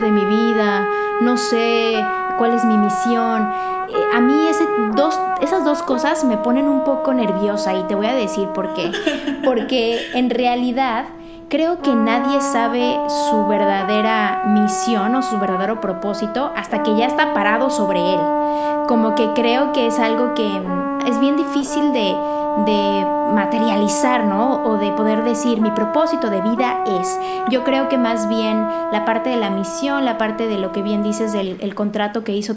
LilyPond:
\new Staff \with { instrumentName = "trombone" } { \time 4/4 \tempo 4 = 61 gis'2 fis'2 | gis'4 fis'8 e'8 dis'2~ | dis'4 e'2. | cis'4 d'4 fis'2 |
e'4 d'2.~ | d'4 cis'4 d'2~ | d'2 e'4 fis'4 | e'1 | }